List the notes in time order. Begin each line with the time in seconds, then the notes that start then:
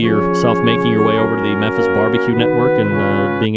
0.00 F3 C#4 G#4 C#5
1.17 F#3 F#4 A#4
1.75 A#3
2.32 D#3 B3 B4
2.86 C#3 C#4 F4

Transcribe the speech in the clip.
yourself making your way over to the memphis barbecue network and uh, being